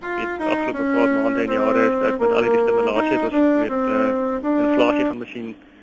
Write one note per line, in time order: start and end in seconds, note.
0.02 0.38 F4
0.39 0.73 D#4
0.73 1.46 C#4
1.46 2.19 C4
2.19 2.92 A#3
2.94 3.31 D#4
3.31 3.67 D4
3.68 4.41 C4
4.42 5.14 D4